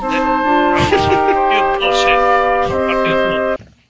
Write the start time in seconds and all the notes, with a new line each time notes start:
0.00 C4 D#4 C5 A5
0.43 D4 F4
0.87 D#4 G4 A#4 G5
1.34 C5
1.80 B3 D5 F5
2.68 C4 C5 D#5